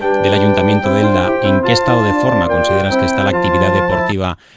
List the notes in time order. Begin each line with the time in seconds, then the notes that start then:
0.00 G3 D4 B4 G5
0.81 C4 E4 C5
1.00 D4 F4
1.24 E4 G4
1.43 C4 E4
1.62 F4 A5
1.83 E4
2.03 D4 D5
2.27 C4
2.46 A#3 G5
2.67 G3
2.88 C4 E4 C5
3.31 F3 F4 A5
3.90 E4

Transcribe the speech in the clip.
del Ayuntamiento de Elda, ¿en qué estado de forma consideras que está la actividad deportiva